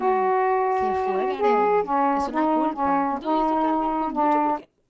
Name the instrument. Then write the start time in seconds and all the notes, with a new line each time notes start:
saxophone
0.00 F#4
1.38 G#4
1.83 C#4
2.31 D#4
2.73 C#4
3.22 D#4
4.12 D4